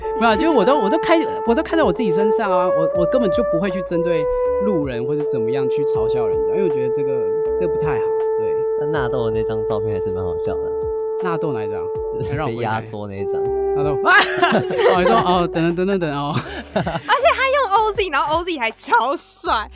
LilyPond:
\new Staff \with { instrumentName = "horn" } { \time 4/4 \tempo 4 = 123 a'2.~ a'8 gis'8 | a'4 cis''4 d''4. cis''8 | b'2 a'2~ | a'1~ |
a'1~ | a'1~ | a'2. g'4~ | g'4 fis'2. | }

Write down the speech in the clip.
不啊，就是我都我都开我都开在我自己身上啊！我我根本就不会去针对路人或者怎么样去嘲笑人家，因为我觉得这个这个不太好。对，但纳豆的那张照片还是蛮好笑的。纳豆哪 一张？被压缩那一张。纳豆啊！哦，你说哦，等等等等等哦。而且他用 OZ，然后 OZ 还超帅。